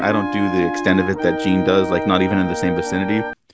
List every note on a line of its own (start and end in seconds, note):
0.00 1.15 D4
0.00 1.11 F4
0.00 1.13 F4
0.00 1.12 G#5
1.13 2.26 D#4
1.13 2.81 D#4
1.13 3.33 A#4
1.13 3.33 G5
2.28 3.33 A#3
2.81 3.33 D4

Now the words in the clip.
I don't do the extent of it that Gene does, like not even in the same vicinity.